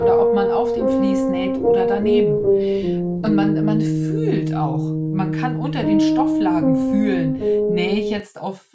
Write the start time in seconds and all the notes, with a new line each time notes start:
0.00 A#3
0.79 C4
1.62 A#3
2.02 G#3
2.43 G3
2.82 F3
3.22 D#3
5.82 D#4
6.60 C4
7.39 G#3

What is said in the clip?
Oder ob man auf dem Vlies näht oder daneben. Und man, man fühlt auch, man kann unter den Stofflagen fühlen, nähe ich jetzt auf,